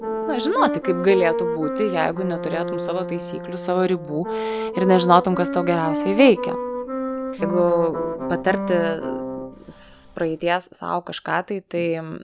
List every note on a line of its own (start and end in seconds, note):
0.00 0.53 A3
0.55 0.81 D4
0.81 1.06 C4
1.06 1.59 A#3
1.59 2.12 C4
2.14 4.22 F3
4.22 4.72 A3
4.72 5.24 B3
5.29 5.81 C#4
5.81 6.33 D4
6.33 6.86 B3
6.86 7.37 C4
7.37 7.64 G3
7.64 7.90 F3
7.92 8.17 E3
8.17 8.43 C3
8.44 8.97 G3
8.98 9.51 C3